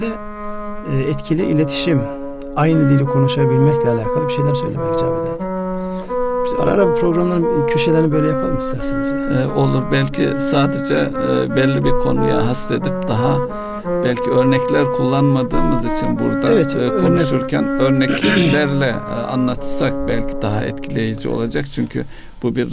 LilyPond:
\new Staff \with { instrumentName = "bassoon" } { \time 4/4 \tempo 4 = 89 gis2 cis2 | cis'8 b8 ais4 b4 e4 | fis4 b4 ais8 gis8 ais4 | c'4 cis'4 gis4 cis'4~ |
cis'8 c'8 cis'8 b8 a8 gis8 fis8 b8 | gis8 f8 b2 e'8 dis'8 | cis'4 c'4 cis'4 fis4 | gis4 cis2. | }